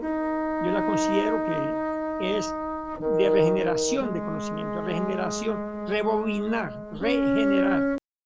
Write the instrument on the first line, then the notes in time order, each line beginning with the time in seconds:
bassoon
0.00 D#4
2.99 D#3
3.99 G#3
6.99 C#4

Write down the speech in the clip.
yo la considero que es de regeneración de conocimiento, regeneración, rebobinar, regenerar.